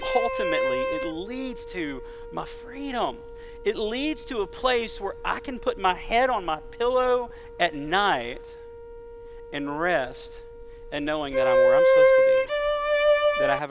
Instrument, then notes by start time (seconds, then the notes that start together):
violin
0.00 C5
1.11 A#4
11.32 C5
12.48 D5